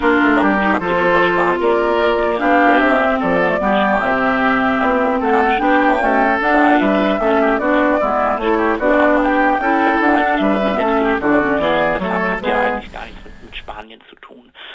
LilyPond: <<
  \new Staff \with { instrumentName = "flute" } { \time 4/4 \tempo 4 = 150 ais'2 c''2 | d''2 f''4 e''4 | d''2 e''2~ | e''4 fis''4 g''2 |
fis''4 e''2 d''4~ | d''4 cis''4 d''4 g''4~ | g''4 fis''4 e''2 | d''2 cis''4 b'4 | }
  \new Staff \with { instrumentName = "oboe" } { \time 4/4 f'4 g'4 a'2 | ais'2 g'2 | a'4 g'2.~ | g'4 a'4 g'4 a'4~ |
a'4 b'4 a'8 g'8 fis'4 | e'4 a'8 g'8 fis'4 g'4 | a'2 b'4 a'8 g'8 | fis'4 gis'4 a'4 gis'4 | }
  \new Staff \with { instrumentName = "clarinet" } { \time 4/4 d'4. dis'8 f'2~ | f'2 d'4. c'8~ | c'8 b16 a16 b4 c'2~ | c'2 d'4 a4 |
d'2 cis'4 d'4 | b4 e'4 d'2 | e'4. d'4 cis'16 b16 cis'4 | d'8 cis'8 b4 a4 b4 | }
  \new Staff \with { instrumentName = "bassoon" } { \time 4/4 ais8 a8 g4 f2 | ais2 b4 c'4 | f4 g4 c2 | b4 a4 b4 cis'4 |
d'4 g4 a4 b4 | gis4 a4 b2 | cis'4 d'4 g4 a4 | d4 e4 fis4 gis4 | }
>>